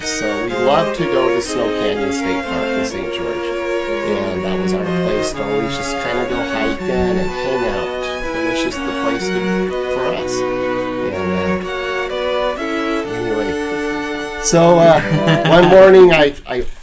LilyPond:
<<
  \new Staff \with { instrumentName = "violin" } { \time 4/4 \tempo 4 = 124 fis''4 f''8 dis''8 cis''4 dis''4 | f''2 cis''2~ | cis''2 dis''4 f''4~ | f''4 fis''4 a''2~ |
a''8 gis''4. fis''2 | dis''4 b'2 cis''4 | fis''4 d''4 e''4 fis''4~ | fis''2. d''4 | }
  \new Staff \with { instrumentName = "violin" } { \time 4/4 dis''8 cis''8 c''4 ais'4 gis'4~ | gis'8 ais'8 c''4 ais'2~ | ais'2 c''4 cis''4~ | cis''2. b'4 |
dis''4 b'4 cis''4 ais'4 | b'4 fis'2 ais'4 | cis''4 b'4 a'2~ | a'2. b'4 | }
  \new Staff \with { instrumentName = "viola" } { \time 4/4 ais'4 gis'8 g'8 f'4 dis'4 | cis'4 c'4 f'2~ | f'4 fis'2 gis'4~ | gis'4 cis'4 fis'2~ |
fis'4 e'4 cis'4 fis'4~ | fis'4 dis'2 fis'4~ | fis'2 e'4 d'4~ | d'1 | }
  \new Staff \with { instrumentName = "cello" } { \time 4/4 dis'4 gis4 ais4 c'4 | cis'4 a4 ais2 | gis4 fis4 f8 dis8 cis4 | cis'8 b8 ais8 gis8 fis4 b4~ |
b4 e'4 ais4 fis4 | b4 b,2 fis4 | ais4 b4 cis'4 d'4~ | d'2 d4 g4 | }
>>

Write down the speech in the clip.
So we love to go to Snow Canyon State Park in St. George, and that was our place to always just kind of go hiking and hang out. It was just the place to for us, and. Uh, Anyway, he's gonna cry. so uh, one morning, I, I,